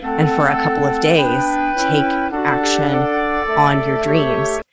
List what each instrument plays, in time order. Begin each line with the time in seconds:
0.00 bassoon A3, clarinet C4, oboe A4, flute F#5
1.15 bassoon B3, clarinet D4, oboe B4, flute G5
1.75 bassoon C#4, clarinet E4
2.29 bassoon D4, clarinet F#4, oboe A4, flute F#5
2.60 clarinet G4
2.89 clarinet A4, oboe D5
3.46 bassoon A3, flute E5
4.04 clarinet G4, oboe C#5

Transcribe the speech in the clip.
And for a couple of days, take action on your dreams.